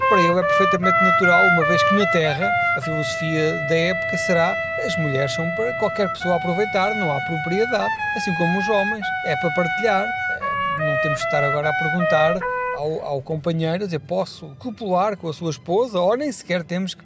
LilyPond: \new Staff \with { instrumentName = "trumpet" } { \time 4/4 \tempo 4 = 150 c''4 d''4 e''4 f''4 | d''4 e''8 f''16 g''16 f''4 e''4~ | e''1~ | e''2.~ e''8 fis''8~ |
fis''2.~ fis''8 a''8 | gis''2~ gis''8 fis''4.~ | fis''2 cis''4 dis''4 | e''4 fis''4 dis''4 b'4 | }